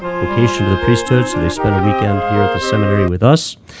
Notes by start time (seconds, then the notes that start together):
0.00 F3 F4 C5 G#5
0.27 G3
0.54 G#3
0.79 A#3
1.04 C4 D#4
1.28 D4 F4
1.55 D#4 G4 A#4 G5
1.81 C4 D#5
2.05 G#3 G#4 C5 F5
2.33 A#3
2.59 C4 G4 D#5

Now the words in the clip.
vocation to the priesthood, so they spent a weekend here at the seminary with us,